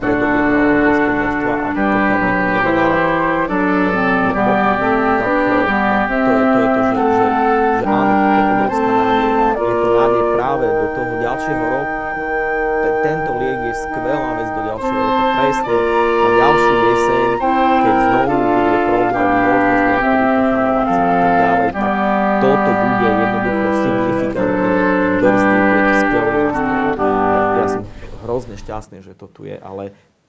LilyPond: <<
  \new Staff \with { instrumentName = "flute" } { \time 4/4 \tempo 4 = 69 a'2 b'4 c''4 | d''2. e''4 | fis''4 g''4 a''4 d''4 | g''1~ |
g''4 a''4 ais''2 | g''4 f''2 e''4 | f''4 d''2 b'4 | c''4 b'4 a'4 g'4 | }
  \new Staff \with { instrumentName = "oboe" } { \time 4/4 fis'2 g'2 | a'4 g'2. | a'4 ais'4 c''4 ais'4~ | ais'1~ |
ais'4 c''4 d''2 | c''8 ais'8 a'4 g'2 | a'4 g'2. | a'4 g'4. fis'8 d'4 | }
  \new Staff \with { instrumentName = "clarinet" } { \time 4/4 d'2. e'4 | d'8 c'8 b8 c'8 d'8 b8 c'4~ | c'4 d'4 c'4 f'4 | dis'1~ |
dis'2 f'2 | e'4 f'4 d'4 c'4~ | c'4 b2 e'4 | d'2~ d'8 c'8 b4 | }
  \new Staff \with { instrumentName = "bassoon" } { \time 4/4 d2 g8 fis8 e4 | fis4 g8 a8 b8 g8 c'4 | a4 g4 a4 ais4 | dis4 dis'4 dis2 |
dis'4 c'4 ais2 | c'4 d'4 b4 c'4 | f4 g2. | fis4 g4 d4 g,4 | }
>>